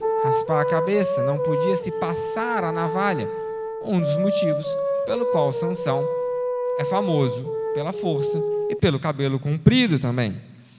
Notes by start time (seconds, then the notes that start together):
0.01 A4
0.46 B4
0.92 C#5
1.36 B4
1.80 A4
3.98 D5
4.62 C#5
5.06 B4
5.52 A#4
5.75 B4
7.43 A4
7.89 G#4